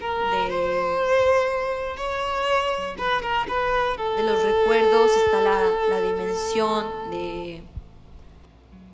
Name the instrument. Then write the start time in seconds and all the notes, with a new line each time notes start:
violin
0.00 A#4
0.49 C5
1.97 C#5
2.98 B4
3.22 A#4
3.48 B4
3.97 A4